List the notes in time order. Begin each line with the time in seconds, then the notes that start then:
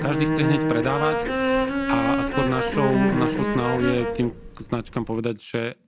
0.00 D#3
0.84 A#3
1.28 C4
1.68 C#4
2.31 C4
2.51 A#3
2.73 G#3
2.93 G3
3.13 D#3
3.37 G#3
3.58 A#3
3.80 C#4
3.97 A#3